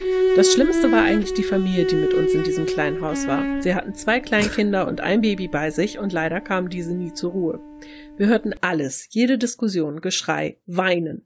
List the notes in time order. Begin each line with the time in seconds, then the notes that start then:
0.01 F#4
0.59 E4
1.22 F#4
3.09 C#4
3.68 D4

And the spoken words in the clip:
Das Schlimmste war eigentlich die Familie, die mit uns in diesem kleinen Haus war. Sie hatten zwei Kleinkinder und ein Baby bei sich und leider kamen diese nie zur Ruhe. Wir hörten alles, jede Diskussion, Geschrei, Weinen.